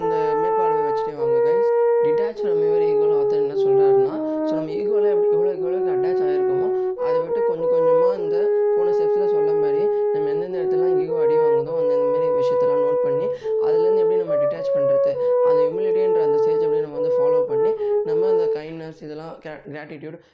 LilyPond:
\new Staff \with { instrumentName = "horn" } { \time 4/4 \tempo 4 = 103 a'2 ais'2 | gis'2 g'4 dis'4 | gis'4. fis'2~ fis'8 | b'8 ais'8 b'4 gis'2~ |
gis'2 fis'4 ais'4 | b'2. a'4~ | a'8 d''8 cis''4 b'4 a'4~ | a'4 b'4 a'8 gis'8 a'4 | }